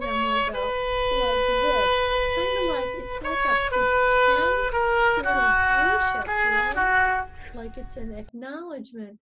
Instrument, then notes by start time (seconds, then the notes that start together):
oboe
0.00 C#5
0.53 B4
3.23 C#5
3.71 B4
4.72 A#4
5.23 F#4
6.26 G#4
6.75 F#4